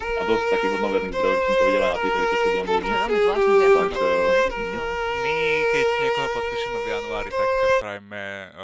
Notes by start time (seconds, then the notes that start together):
0.00 A#4
1.12 C5
1.94 A#4
2.66 A4
2.82 A#4
3.08 G#4
3.35 G4
3.94 C5
4.49 A#4
7.30 C5